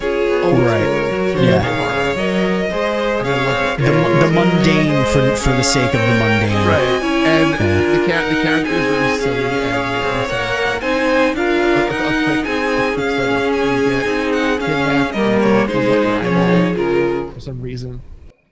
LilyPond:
<<
  \new Staff \with { instrumentName = "violin" } { \time 4/4 \tempo 4 = 111 cis''2. f''4 | dis''2 f''4 cis''4 | dis''2 f''4 g''4 | gis''2. fis''4 |
gis''4 f''2 fis''4 | gis''4 f''4 fis''4 gis''4 | f''4 gis''4. fis''8 f''4 | dis''8 cis''8 c''4 cis''4 ais'4 | }
  \new Staff \with { instrumentName = "violin" } { \time 4/4 gis'4 ais'4. c''8 cis''4~ | cis''4 c''4 cis''4 f'4 | ais'8 cis''8 c''4 cis''2 | dis''4 cis''4 ais'2 |
gis'2 cis''2 | c''4 ais'2 gis'4~ | gis'1 | ais'4 gis'2. | }
  \new Staff \with { instrumentName = "viola" } { \time 4/4 f'2 fis'4 gis'4 | ais'4 gis'2 ais'4~ | ais'4 gis'2 ais'4 | gis'8 fis'8 e'4 f'4 dis'4~ |
dis'4 cis'4 gis'4 ais'4 | dis'4 f'4 dis'2 | cis'2 dis'4 cis'4 | ais4 dis'4 cis'8 dis'8 f'4 | }
  \new Staff \with { instrumentName = "cello" } { \time 4/4 cis'8 b8 ais8 gis8 fis8 f8 dis8 cis8 | fis4 gis4 cis'8 c'8 ais8 gis8 | fis4 gis4 cis'4 c'8 ais8 | c'4 cis'4 d'4 dis'4 |
c'4 cis'4. c'8 ais4 | c'4 d'4 dis'4 c'4 | cis'2 c'4 cis'4 | g4 gis4 f4 cis4 | }
>>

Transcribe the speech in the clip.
old Right. school survival Yeah. horror, and I love it. The mu- the mundane for for the sake of the mundane. right? And Yeah. the char- the characters are just silly and make no sense. Like a, a, a quick a quick setup. You get kidnapped and someone pulls out your eyeball for some reason,